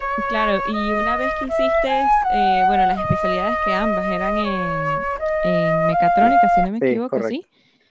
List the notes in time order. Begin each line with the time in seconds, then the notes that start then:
0.00 C#5
0.72 D#5
1.48 E5
1.86 G#5
2.23 F#5
2.96 D#5
4.44 C#5
5.19 D#5
5.92 F5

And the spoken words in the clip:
Claro, y una vez que hiciste, eh, bueno, las especialidades que ambas eran en, en mecatrónica, si no me equivoco, ¿sí?